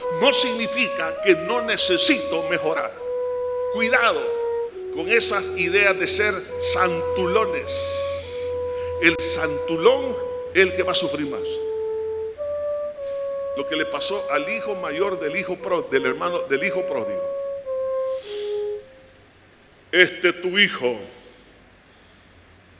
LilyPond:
\new Staff \with { instrumentName = "horn" } { \time 4/4 \tempo 4 = 102 b'4 cis''4 dis''4 cis''4~ | cis''4 b'2 ais'4 | fis'2. b'4~ | b'4 cis''4 b'2~ |
b'2 cis''4 a'4~ | a'4 d''4 cis''2~ | cis''2~ cis''8 b'8 ais'8 c''8 | cis''2 c''4 gis'4 | }